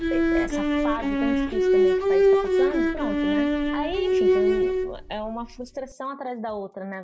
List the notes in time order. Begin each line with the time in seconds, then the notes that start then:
0.00 E4
0.50 D4
1.00 C#4
1.51 F#4
2.00 G4
2.46 F#4
2.71 E4
2.98 D4
3.93 F#4